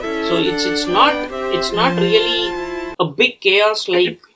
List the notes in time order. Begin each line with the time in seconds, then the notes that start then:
0.00 C#4 E4 A4 E5
0.44 D4 F#5
0.84 B3 D5 G5
1.29 C4 G4 C5 E5
1.68 F3 F4 A5
2.12 F4
2.55 E4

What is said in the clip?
So it's it's not it's not really a big chaos like